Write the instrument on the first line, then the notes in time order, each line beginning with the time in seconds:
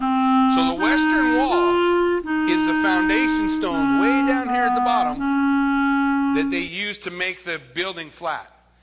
clarinet
0.00 C4
0.76 D#4
1.47 F4
2.23 D#4
3.69 C#4
4.42 B3
5.15 C#4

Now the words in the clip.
So the western wall is the foundation stones way down here at the bottom that they used to make the building flat